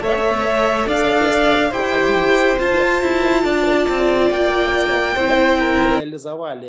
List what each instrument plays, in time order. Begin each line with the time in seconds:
0.00 cello A3, viola A4, violin C#5 E5
0.87 cello D4, violin D5 F5
1.69 cello E4, viola G4, violin C5 G5
2.57 viola F4, cello F4, violin A5
3.02 cello E4
3.43 cello D4, violin D5
3.89 cello C4
4.30 cello A#3, violin G5
5.14 cello C4, viola E4, violin C5
5.59 violin A#4